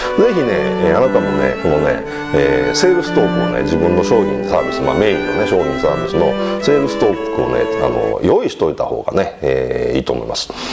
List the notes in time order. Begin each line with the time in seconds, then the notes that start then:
0.00 B3 F#4 B4 D5
0.49 F#3 A4
0.77 E4
1.00 G3 D4 B4 E5
1.50 A3 C#4 A4
2.02 D3 D4 F#5
3.05 F3 D5
3.56 G3 G4 B4
4.56 A3 C4 E5
4.82 F#5
5.07 B3 D4 G5
5.55 C4 E5
5.85 E3 G4 C5
6.09 G3 B4 D5
6.35 F4
6.59 G#3 E4 E5
6.88 D5
7.12 A3 A4 C#5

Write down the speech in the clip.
ぜひね、えー、あなたもね、このね、えー、セールストークをね、自分の商品サービス、まあメインのね、商品サービスのセールストークをね、あの、用意しといた方がね、えー、いいと思います。